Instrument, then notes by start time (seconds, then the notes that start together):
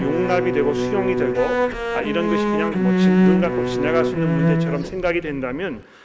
cello
0.00 B2
1.35 B3
1.72 A#3
2.03 G#3
2.74 F#3
3.43 B2
4.13 E3